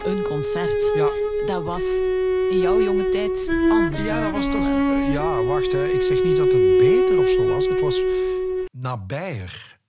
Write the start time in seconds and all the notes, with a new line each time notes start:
0.00 G#4
1.74 F#4
3.47 E4
3.92 D#4
4.33 C#4
5.19 F#4